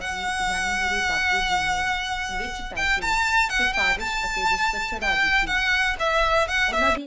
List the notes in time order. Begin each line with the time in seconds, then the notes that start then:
0.00 F#5
2.76 G5
3.01 A5
3.49 F#5
3.73 G5
3.99 A5
5.01 G5
5.46 F#5
5.99 E5
6.47 F#5
6.72 E5